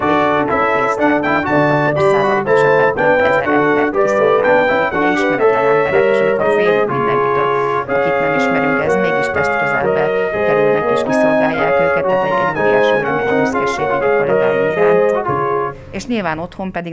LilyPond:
<<
  \new Staff \with { instrumentName = "trumpet" } { \time 4/4 \tempo 4 = 122 d''4 e''4 fis''8 g''8 a''4 | b''4 a''4 g''4 fis''4 | d''4 g''4 fis''4 e''4~ | e''4 dis''4 cis''2 |
f''2 fis''4 f''4 | dis''2~ dis''8 gis''4 f''8~ | f''8 ais''4 gis''4 fis''4 f''8 | fis''8 f''8 dis''2 cis''4 | }
  \new Staff \with { instrumentName = "horn" } { \time 4/4 a'2. d''4~ | d''4 c''4 b'4 a'4 | b'2 a'8 b'8 cis''4~ | cis''4. c''8 gis'2 |
cis''1~ | cis''4 c''4 cis''8 dis''4 cis''8~ | cis''4. c''4 ais'4 gis'8 | cis''2 c''4 gis'4 | }
  \new Staff \with { instrumentName = "trombone" } { \time 4/4 fis'4 e'4 d'8 e'8 fis'4 | g'8 fis'8 e'4 d'8 e'8 fis'4 | g'4 d'8 e'8 fis'8 g'8 a'4 | ais'4 dis'8 gis'8 f'2 |
gis'2 fis'4 gis'4 | ais'4 gis'4. dis'4 gis'8~ | gis'8 fis'8 f'8 dis'4 cis'8 dis'8 f'8 | fis'16 f'16 gis'8 ais'4 gis'8. fis'16 f'4 | }
  \new Staff \with { instrumentName = "tuba" } { \time 4/4 d'4 cis'4 d'4 d4 | g4 a4 b8 cis'8 d'4 | g8 a8 b8 cis'8 d'4 a4 | g4 gis4 cis2 |
cis'4 c'4 ais4 gis4 | fis4 gis4 ais8 c'4 cis'8~ | cis'8 fis4 gis4 ais8 c'8 cis'8 | ais8 gis8 fis4 gis4 cis4 | }
>>